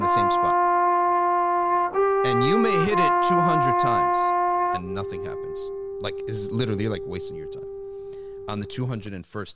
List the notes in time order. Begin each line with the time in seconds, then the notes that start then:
0.00 F4
1.94 G4
2.89 F4
4.79 G4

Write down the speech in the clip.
the same spot. And you may hit it 200 times and nothing happens. Like is literally like wasting your time. On the 201st